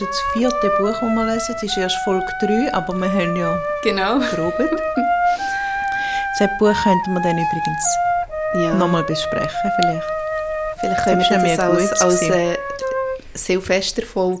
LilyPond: \new Staff \with { instrumentName = "flute" } { \time 4/4 \tempo 4 = 145 cis''4 d''4 e''2 | fis''2. d''4~ | d''2 dis''2 | f''4 g''2. |
ais''4 gis''2 f''4 | dis''4 cis''4 dis''4 f''4 | dis''2 f''2 | dis''2 cis''4 c''4 | }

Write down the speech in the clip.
ist das vierte Buch, das wir lesen, es ist erst Folge 3, aber wir haben ja Genau. probiert. Das Buch könnten wir dann übrigens Ja. nochmal besprechen, vielleicht. Vielleicht können wir Das das als, als äh, Silvesterfolge